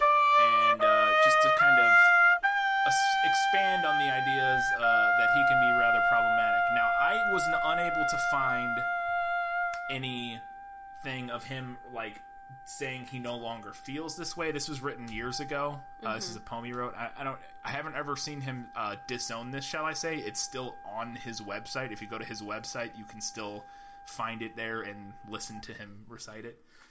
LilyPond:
\new Staff \with { instrumentName = "trumpet" } { \time 4/4 \tempo 4 = 75 d''4 dis''4 f''4 g''4~ | g''2 f''2~ | f''1~ | f''8 g''2.~ g''8~ |
g''1~ | g''1~ | g''1~ | g''1 | }